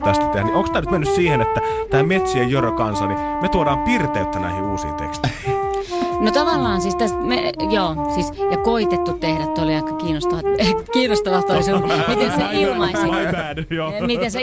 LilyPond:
\new Staff \with { instrumentName = "saxophone" } { \time 4/4 \tempo 4 = 144 d'4 e'4 f'8 g'8 a'4~ | a'8 g'8 fis'4 e'4 d'4~ | d'1~ | d'4 g'4 f'2~ |
f'2 dis'4 d'4 | g'4 f'4 dis'2~ | dis'8 f'8 g'8 a'8 ais'8 gis'8 g'4~ | g'4 gis'8 d'8 g'8 f'8 e'4 | }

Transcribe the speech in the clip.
tästä tehdä, niin onko tämä nyt mennyt siihen, että tämä Metsien Jörö kansa, niin me tuodaan piirteyttä näihin uusiin teksteihin? No tavallaan siis tästä, me, joo, siis, ja koitettu tehdä, toi oli aika kiinnostavaa, kiinnostavaa toi sun, miten se My bad, ilmaisi. my bad, joo. Miten se